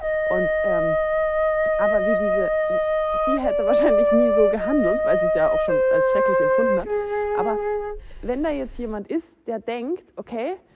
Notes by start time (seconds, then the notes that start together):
0.00 D#5
3.42 D5
4.56 D#5
5.68 C5
6.85 G#4